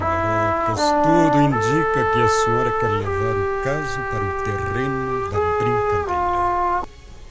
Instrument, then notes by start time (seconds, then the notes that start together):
trombone
0.00 E4
0.76 D4
1.51 A4
3.04 G4
5.33 G#4
6.07 F4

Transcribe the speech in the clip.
Marocas, tudo indica que a senhora quer levar o caso para o terreno da brincadeira.